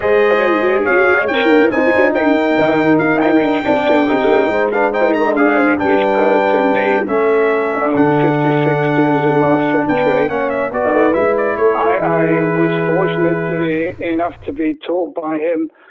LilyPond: <<
  \new Staff \with { instrumentName = "trumpet" } { \time 4/4 \tempo 4 = 140 dis''2 f''4 g''4 | gis''4 g''2 f''8 g''8~ | g''2. f''8 g''8 | ais''8 f''4 g''2~ g''8~ |
g''8 e''2 fis''4.~ | fis''2. g''4 | fis''8 e''8 d''4 e''8 d''8 cis''4 | b'1 | }
  \new Staff \with { instrumentName = "horn" } { \time 4/4 c''2 cis''2 | c''4 ais'2.~ | ais'8 d''4 g'4 c''8 b'8 c''8 | dis''8 d''8 c''8 b'2~ b'8~ |
b'8 a'2.~ a'8~ | a'2. b'4 | cis''4 b'2 a'4 | gis'1 | }
  \new Staff \with { instrumentName = "trombone" } { \time 4/4 gis'2. ais'4 | dis'1~ | dis'8 d'4 dis'4. d'8 dis'8~ | dis'8 gis'4 d'2~ d'8~ |
d'8 cis'2 d'4.~ | d'1 | cis'4 fis'4 e'2~ | e'1 | }
  \new Staff \with { instrumentName = "tuba" } { \time 4/4 gis2 cis'4 c'8 ais8 | c'8 d'8 dis'4 dis4 dis'4 | d'8 c'8 b8 c'8 ais8 gis4.~ | gis4. g2~ g8~ |
g8 a2 d4.~ | d2 d'4 b4 | ais4 b8 a8 gis4 a4 | e1 | }
>>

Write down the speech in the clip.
I mean, the, you mentioned at the beginning um, Henry Treece was a very well known English poet in the um, 50s, 60s of last century. Um, I, I, was fortunate enough to be taught by him